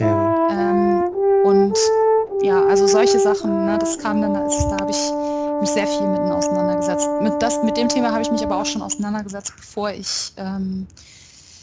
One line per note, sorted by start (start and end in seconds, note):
0.00 0.55 E4
0.55 1.12 F4
1.13 1.70 G4
1.70 2.26 A4
2.29 3.40 G4
3.40 3.96 E4
3.97 9.06 D4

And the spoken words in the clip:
Ja. Ähm, und ja, also solche Sachen, ne, das kam dann, ist, da habe ich mich sehr viel mit auseinandergesetzt. Mit, das, mit dem Thema habe ich mich aber auch schon auseinandergesetzt, bevor ich ähm,